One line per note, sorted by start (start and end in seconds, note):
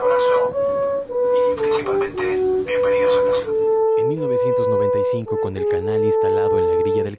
0.00 0.51 B4
0.51 1.04 C#5
1.08 1.57 B4
1.57 1.83 A4
1.84 2.10 G4
2.14 2.65 F#4
2.65 3.44 B4
3.44 4.16 A4
4.16 5.22 B4
5.25 5.52 A4
5.55 5.81 G#4
5.81 7.09 A4